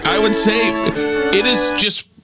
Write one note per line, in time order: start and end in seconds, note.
0.00 0.48 C#4
0.00 0.92 E4
0.00 0.48 A4
0.00 0.94 A5
0.48 0.94 A3
0.48 0.93 C#5
0.93 1.14 D4
0.93 1.82 D4
0.93 1.38 A4
0.93 1.38 F#5
1.14 1.37 C#4
1.38 1.82 B3
1.38 1.82 B4
1.38 1.82 G#5